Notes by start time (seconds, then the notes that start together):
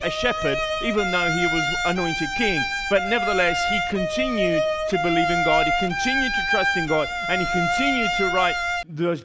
0.00 D#5
0.97 F5
1.95 G5
2.95 F5
3.95 D#5
4.92 F5
5.89 G5
6.87 F5